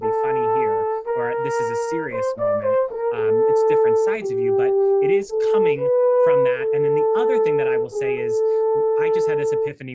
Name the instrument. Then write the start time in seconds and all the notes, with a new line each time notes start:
horn
0.01 A4
1.05 A#4
2.11 C5
2.38 D5
2.62 C5
2.90 A#4
3.14 A4
4.20 G4
5.29 A4
5.77 B4
6.56 A4
7.91 G#4
8.16 A4